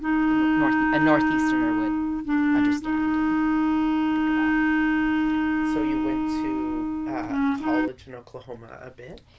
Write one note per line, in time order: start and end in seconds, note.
0.00 2.24 D#4
2.24 2.80 D4
2.81 7.29 D#4
7.29 7.57 C#4
7.60 7.88 D#4